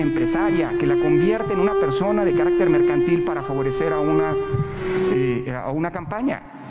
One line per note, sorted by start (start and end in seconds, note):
0.00 0.68 E4
0.68 1.37 F4
1.37 2.04 G4
2.04 3.40 F4
3.40 4.76 G4
4.78 5.46 F#4